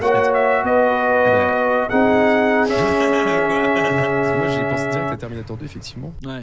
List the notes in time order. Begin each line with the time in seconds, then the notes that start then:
0.00 A#3 F#4 C#5 F#5
0.33 E5
0.63 B3 B4 D#5
1.89 C4 D#4 G#4 F#5
2.68 C#4 E5
3.90 C#3